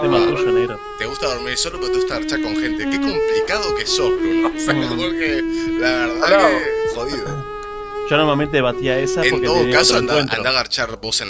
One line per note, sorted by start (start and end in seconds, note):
0.01 0.35 F4
0.35 0.67 F#4
0.67 1.71 G#4
1.74 2.09 F#4
2.12 2.81 D#4
2.81 3.12 C#4
3.12 3.47 A4
3.49 3.83 G#4
3.87 4.18 F#4
4.18 4.52 E4
4.52 4.87 D#4
4.88 6.26 E4
6.26 6.61 D#4
6.61 6.95 A4
6.99 8.72 G#4
8.72 10.10 F#4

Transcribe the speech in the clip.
tema bueno. tuyo, negro. te gusta dormir solo, pero te gusta garchar con gente, qué complicado que sos, Bruno, o sea, Mm. porque la verdad jodido. Yo normalmente debatía esa En porque todo tenía caso, anda, anda a garchar vos en